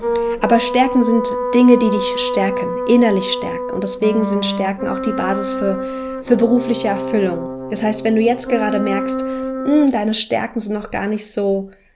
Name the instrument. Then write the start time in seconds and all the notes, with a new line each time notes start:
bassoon
0.00 A#3
0.39 B3
3.99 G3
4.77 C4
6.24 C3
8.43 C4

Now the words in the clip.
Aber Stärken sind Dinge, die dich stärken, innerlich stärken. Und deswegen sind Stärken auch die Basis für, für berufliche Erfüllung. Das heißt, wenn du jetzt gerade merkst, mh, hm, deine Stärken sind noch gar nicht so,